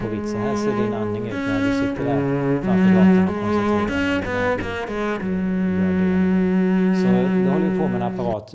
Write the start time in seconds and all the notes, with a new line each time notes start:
0.00 G#3
1.31 C#4
1.98 C#3
2.62 F#3
3.27 G#3
3.88 C#4
4.25 B3
4.61 A#3
4.87 G#3
5.20 F#3